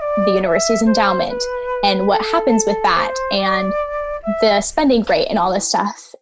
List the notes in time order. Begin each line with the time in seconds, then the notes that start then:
0.00 D5
0.43 E5
0.85 C5
1.27 B4
2.11 A4
2.94 C5
3.36 D5
4.22 E5